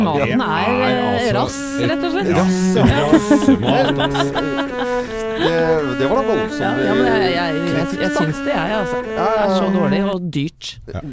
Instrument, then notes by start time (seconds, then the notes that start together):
cello
0.02 G#3
1.48 C#4
2.20 F#3
2.89 G#3
3.62 C#3
4.33 C#4
4.69 B3
5.06 A3
5.42 B3
5.79 C#4
6.14 A3
6.48 D4
7.24 C#4
7.94 D4
8.31 C#4
8.70 B3
9.04 A3
9.43 G3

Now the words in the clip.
Ja, Maten er, er eh, altså rass, rett og slett. Ja, rassemat, altså. Det, det var da voldsom Ja, ja, men jeg, jeg, jeg, kritikk, jeg syns det, jeg, altså. Ja, Det ja, er så dårlig og dyrt.